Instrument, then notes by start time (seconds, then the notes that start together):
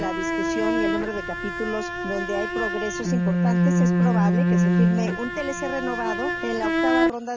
cello
0.00 E4
1.04 F4
3.04 F3
5.10 F4
6.61 E4